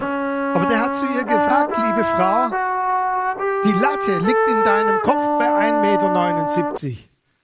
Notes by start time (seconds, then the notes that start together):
0.00 C#4
1.27 D4
1.70 E4
2.51 F#4
3.38 G4
4.23 A4
5.04 D4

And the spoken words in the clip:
Aber der hat zu ihr gesagt, liebe Frau, die Latte liegt in deinem Kopf bei 1,79 Meter.